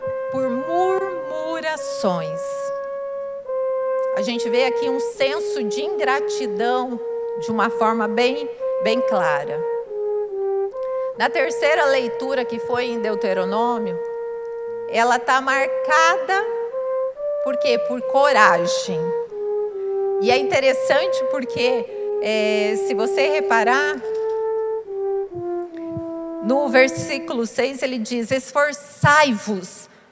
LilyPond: \new Staff \with { instrumentName = "horn" } { \time 4/4 \tempo 4 = 70 c''2 cis''2 | c''4 ais'4 gis'2 | ais'2 c''4 ais'8 gis'8 | g'8 c''8 ais'2.~ |
ais'2 c''4 ais'8 c''8 | d''4 c''4 ais'8 gis'8 g'4 | c''4 ais'8 gis'8 g'2 | a'4 g'8 f'8 e'2 | }